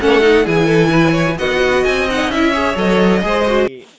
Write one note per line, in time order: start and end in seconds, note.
0.00 0.46 A3
0.00 0.21 C#4
0.00 0.44 A4
0.00 0.46 F#5
0.21 0.44 D#4
0.44 1.38 E3
0.44 1.37 E4
0.44 0.65 G#4
0.44 1.38 G#5
0.65 0.88 A4
0.91 1.11 B4
1.11 1.34 C#5
1.38 1.84 B3
1.38 2.07 F#4
1.38 2.51 D#5
1.38 1.84 F#5
1.84 2.28 C4
1.84 2.07 G#5
2.09 2.32 D#4
2.09 2.30 F#5
2.28 2.74 C#4
2.28 2.53 E4
2.28 2.76 E5
2.51 2.75 G#4
2.51 3.20 C#5
2.75 3.22 F#3
2.75 3.21 A4
2.75 3.68 D#5
3.22 3.68 G#3
3.22 3.45 G#4
3.22 3.68 C5
3.46 3.68 F#4